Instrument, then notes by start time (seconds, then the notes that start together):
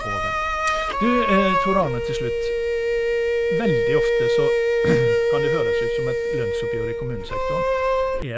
viola
0.00 D#5
0.92 C#5
1.83 A#4
7.29 C5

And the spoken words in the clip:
oven. Du, eh, Tor Arne, til slutt. Veldig ofte så kan det høres ut som et lønnsoppgjør i kommunesektoren er